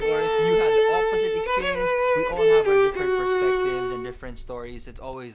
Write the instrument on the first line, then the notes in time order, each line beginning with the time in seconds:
violin
0.00 A4
1.46 B4
1.61 C#5
1.74 B4
2.37 A4
2.65 G4
2.95 F#4